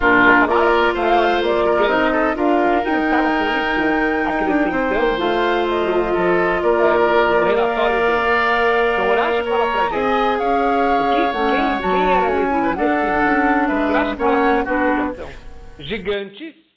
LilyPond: <<
  \new Staff \with { instrumentName = "flute" } { \time 4/4 \tempo 4 = 127 ais'4 d''4 f''4 d''4 | dis''4 f''4 g''2~ | g''2. f''4 | dis''2 d''2 |
f''1 | ais''4 gis''4 f''2 | fis''4 a''4 gis''4 fis''4~ | fis''4 e''4 fis''4 b'4 | }
  \new Staff \with { instrumentName = "oboe" } { \time 4/4 f'4 ais'4 c''4. ais'8~ | ais'8 a'8 ais'2.~ | ais'2 c''2~ | c''4 a'4 ais'2 |
d''1 | cis''4 dis''4 cis''2~ | cis''2~ cis''8. b'16 a'4~ | a'4 b'4 cis''4 fis'4 | }
  \new Staff \with { instrumentName = "clarinet" } { \time 4/4 d'4 f'2. | dis'4 f'4 dis'2~ | dis'2. f'4~ | f'1 |
ais'1~ | ais'4 gis'2. | cis'4 fis'4. e'8 d'4~ | d'2 cis'4 d'4 | }
  \new Staff \with { instrumentName = "bassoon" } { \time 4/4 ais,4 ais4 a4 ais4 | c'4 d'4 dis'2 | dis4 dis'8 d'8 c'8 ais8 a4~ | a4 f4 ais2~ |
ais1~ | ais4 c'4 cis'2 | a8 gis8 fis4 cis'4 d'4 | cis'4 gis4 ais4 b4 | }
>>